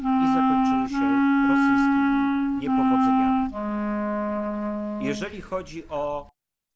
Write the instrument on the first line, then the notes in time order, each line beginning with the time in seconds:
clarinet
0.00 C4
0.89 C#4
2.63 C4
3.49 G#3